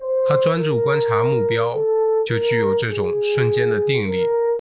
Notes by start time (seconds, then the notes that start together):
0.00 C5
0.55 A#4
1.71 A4
2.28 A#4
2.88 G#4
4.05 A#4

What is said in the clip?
他专注观察目标，就具有这种瞬间的定力。